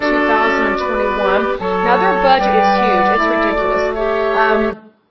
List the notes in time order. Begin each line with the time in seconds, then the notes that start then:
0.00 D4 F#4 A4 D5
0.39 C#4
0.79 B3 B4
1.20 G4
1.58 F#3 A4 C#5 A5
2.37 G3 B4 D5 G5
2.76 F#5
3.16 A3 E4 E5
3.51 F#4 D5
3.93 G4 C#5 E5